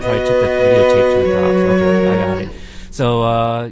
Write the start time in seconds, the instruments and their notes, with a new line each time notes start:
0.00 cello B3, viola F#4, violin B4 D#5
1.24 cello F#3, violin C#5
1.79 violin A#4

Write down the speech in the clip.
probably took the videotape to the cops. Okay i got it. So uh